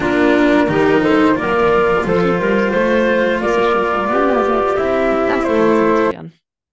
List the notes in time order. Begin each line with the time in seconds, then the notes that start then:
0.00 A#3 D4 F4 A#4
0.67 D#3 D#4 G4
1.00 A4 C5
1.35 A#3 F4 A#4 D5
2.05 F3 A4 C5
2.38 G3 A#4
2.71 A3 C5
3.40 A#3 A#4 D5
4.08 B3 G4
4.76 C4 E4 E5
5.44 A3 A4 C5